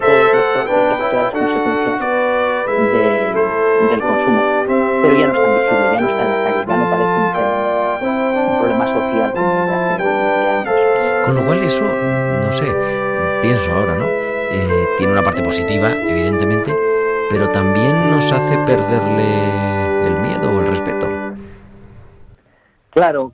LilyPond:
<<
  \new Staff \with { instrumentName = "trumpet" } { \time 4/4 \tempo 4 = 90 e''8 fis''8 g''4 fis''4 d''4 | e''4 c''4 d''4 e''4 | f''4 g''4 a''4 g''4~ | g''2 a''4 g''4 |
f''4 e''2 d''4~ | d''4 e''4 c''8 d''8 e''4~ | e''8 d''8 c''4 d''4. c''8 | b'1 | }
  \new Staff \with { instrumentName = "horn" } { \time 4/4 c''4 b'4 a'4 b'4~ | b'4 a'4 g'2 | c''4 ais'4 a'4 d''4 | c''2. b'4 |
c''2. b'4~ | b'2. a'4 | gis'4 a'2 fis'4 | g'1 | }
  \new Staff \with { instrumentName = "trombone" } { \time 4/4 a'4 d'8 e'8 fis'2 | e'2 d'4 c'4~ | c'8 d'8 e'4 f'2 | e'8 d'8 e'4 f'8 e'8 d'4 |
a'4 g'2.~ | g'4 e'2.~ | e'2 d'2~ | d'1 | }
  \new Staff \with { instrumentName = "tuba" } { \time 4/4 a4 b8 cis'8 d'4 b4 | gis4 a4 b4 c'4 | a4 g4 f4 ais4 | c'2 f4 g4 |
a8 b8 c'4 c4 g4~ | g4 gis4 a8 b8 c'8 d'8 | e'4 a4 fis4 d4 | g1 | }
>>